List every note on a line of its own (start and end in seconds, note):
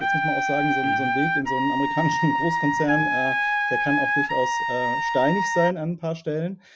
0.00 1.43 G5
1.44 2.87 A#5
2.87 4.28 G#5
4.28 5.71 A#5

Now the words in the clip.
Jetzt muss man auch sagen, so, mhm. so ein Weg in so einen amerikanischen Großkonzern, äh, der kann auch durchaus äh, steinig sein an ein paar Stellen.